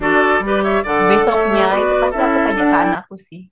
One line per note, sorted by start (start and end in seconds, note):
0.00 0.39 D4
0.00 0.43 F#4
0.00 0.44 A4
0.00 0.63 D5
0.39 0.82 G3
0.39 0.84 G4
0.46 0.63 B4
0.63 0.83 C#5
0.63 0.84 E5
0.83 1.28 D3
0.83 1.48 A4
0.83 1.25 D5
0.83 1.28 F#5
1.26 1.70 A3
1.26 1.69 C#5
1.26 1.69 E5
1.49 1.70 G4
1.69 2.13 B3
1.69 2.13 F#4
1.69 2.10 B4
1.69 2.12 D5
2.10 2.54 C#4
2.10 2.55 E4
2.10 2.95 A4
2.10 2.55 E5
2.54 2.95 D4
2.54 2.76 D4
2.54 2.76 F#5
2.76 2.95 E4
2.76 2.95 G5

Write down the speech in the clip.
Nah, besoknya itu pasti aku tanya ke anakku sih.